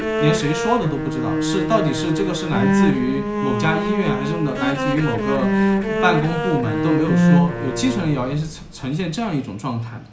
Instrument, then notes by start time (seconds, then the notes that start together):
cello
0.00 A3
0.40 A#3
0.84 D#3
2.51 G3
2.93 G#3
4.55 C#4
4.76 C4
4.99 A#3
5.18 G#3
5.40 G3
5.82 A3
6.24 A#3
6.64 D#3
7.07 F3
7.47 A#2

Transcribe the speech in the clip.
连谁说的都不知道，是到底是这个是来自于某家医院，还是来来自于某个办公部门都没有说。有七成的谣言是呈呈现这样一种状态。